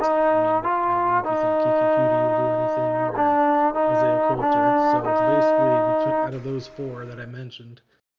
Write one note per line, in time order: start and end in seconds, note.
0.00 0.63 D#4
0.63 1.24 F4
1.24 3.13 D#4
3.16 3.74 D4
3.74 4.37 D#4
4.40 5.03 D4
5.05 6.31 D#4